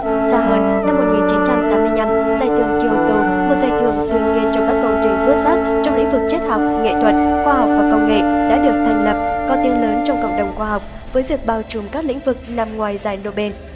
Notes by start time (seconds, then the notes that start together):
0.00 A3 C#4 A4 E5
0.43 G3
0.81 F#3 D4 D5
1.60 A3 E5
2.05 C#4
2.43 D3 D4 F#5
2.86 E3
3.23 F#3
3.65 D3
4.05 A3 C#4 E5
6.49 D4 F#5
8.10 F5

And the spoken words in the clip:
Xa hơn, năm 1985, giải thưởng Kyoto, một giải thưởng thường niên cho các công trình xuất sắc trong lĩnh vực triết học, nghệ thuật, khoa học và công nghệ đã được thành lập, có tiếng lớn trong cộng đồng khoa học với việc bao trùm các lĩnh vực nằm ngoài giải Nobel